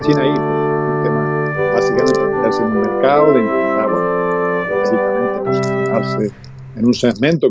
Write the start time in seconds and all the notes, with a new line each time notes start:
0.00 D3 A3 F#4 D5
1.54 G3 B3 G4
1.94 A3 C4
2.30 B3 D4
2.71 G3 B3 F4
3.11 A3 C4 E4 E5
3.49 G3
3.87 F3 A4 D5
4.67 G3 B3 G4
5.45 C3 G3 E5